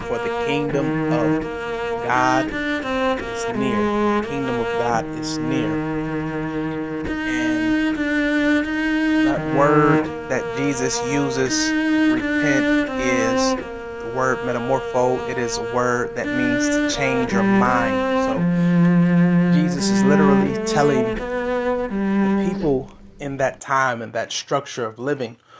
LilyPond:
\new Staff \with { instrumentName = "cello" } { \time 4/4 \tempo 4 = 85 ais4 dis4 ais4 dis'8 d'8 | c'8 ais8 gis4 ais4 dis4~ | dis2 dis'4~ dis'16 d'8.~ | d'16 dis'4 dis4 ais4.~ ais16~ |
ais16 dis'4 d'4 c'4 ais8.~ | ais2. d'4 | ais8 g8 c'4 f2 | g4 a4 b4 g4 | }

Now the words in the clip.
for the kingdom of God is near. The kingdom of God is near. And that word that Jesus uses, repent, is the word metamorpho. It is a word that means to change your mind. So Jesus is literally telling the people in that time and that structure of living